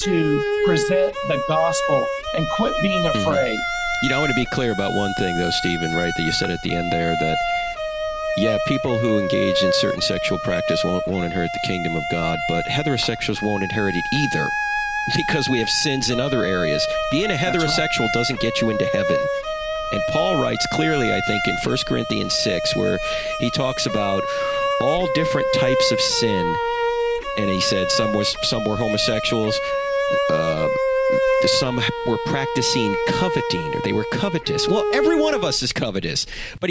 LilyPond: \new Staff \with { instrumentName = "violin" } { \time 4/4 \tempo 4 = 54 gis'4 cis''4 dis''4 f''4 | fis''2 f''4 dis''4 | cis''4 dis''4 f''2 | gis''2~ gis''8 dis''4 f''8~ |
f''8 cis''4 dis''4 f''4 dis''8~ | dis''4. cis''4 c''4 ais'8~ | ais'8 cis''4 dis''4 cis''4 c''8~ | c''8 ais'2~ ais'8 gis'4 | }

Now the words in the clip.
to present the gospel and quit being mm-hmm. afraid. Mm-hmm. You know, I want to be clear about one thing, though, Stephen, right? That you said at the end there that, yeah, people who engage in certain sexual practice won't, won't inherit the kingdom of God, but heterosexuals won't inherit it either because we have sins in other areas. Being a heterosexual right. doesn't get you into heaven. And Paul writes clearly, I think, in 1 Corinthians 6, where he talks about all different types of sin. And he said some was some were homosexuals, uh, some were practicing coveting or they were covetous. Well, every one of us is covetous. But